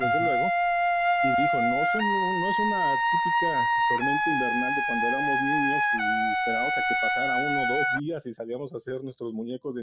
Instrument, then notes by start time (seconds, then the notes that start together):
trumpet
0.00 F5
1.99 A#5
3.99 G#5
5.98 F#5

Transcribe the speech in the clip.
desde luego, y dijo, no, son, no es una típica tormenta invernal de cuando éramos niños y esperábamos a que pasara uno o dos días y salíamos a hacer nuestros muñecos de